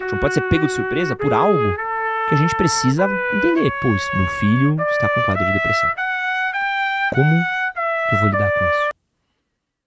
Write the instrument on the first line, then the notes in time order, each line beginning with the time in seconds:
trumpet
0.00 F#4
1.19 G#4
1.77 A4
2.97 B4
3.55 C#5
4.77 D5
5.34 E5
5.96 F#5
6.53 G5
7.13 F#5
7.75 E5
8.32 D5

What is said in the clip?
gente não pode ser pego de surpresa por algo que a gente precisa entender. Pois, meu filho está com quadro de depressão. Como que eu vou lidar com isso?